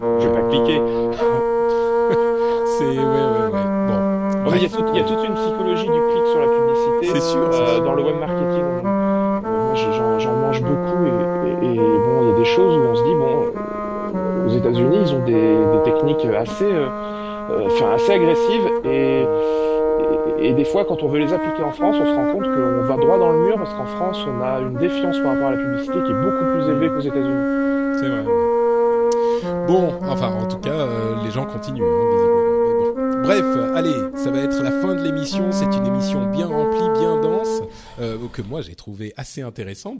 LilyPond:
\new Staff \with { instrumentName = "bassoon" } { \time 4/4 \tempo 4 = 51 ais,4 ais4. a8 g4 | a4 ais4 e4 f8 g8 | a4 f4 ais4. gis8 | fis8 f8 dis4 gis4 ais4 |
dis2 dis'8 d'8 c'8 ais8 | gis4 cis'4 c'4 cis'4 | ais4 f8 fis8 gis4 ais4 | c'4 cis'4 g4 a4 | }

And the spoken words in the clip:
je vais pas cliquer. c'est ouais, ouais, ouais. Bon. Oh, il y, a y a toute une psychologie du clic sur la publicité. C'est sûr, euh, Dans le web marketing, on nous, euh, moi, j'en mange beaucoup et, et, et bon, il y a des choses où on se dit bon, euh, aux États-Unis, ils ont des, des techniques assez, euh, euh, enfin, assez agressives et mm et, des fois, quand on veut les appliquer en France, on se rend compte qu'on va droit dans le mur parce qu'en France, on a une défiance par rapport à la publicité qui est beaucoup plus élevée mmh. qu'aux États-Unis. C'est vrai, ouais. Bon, enfin, en tout cas, euh, les gens continuent, hein, visiblement. Mais bon. Bref, allez, ça va être la fin de l'émission. C'est une émission bien remplie, bien dense, euh, que moi j'ai trouvé assez intéressante.